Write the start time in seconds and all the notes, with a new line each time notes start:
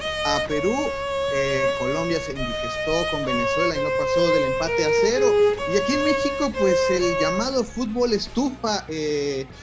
0.00 D#5
0.49 C#5
2.35 D#5
3.26 C#5
3.73 C5
4.65 A#4
5.14 G#4
5.57 C#5
6.54 C5
6.99 C#5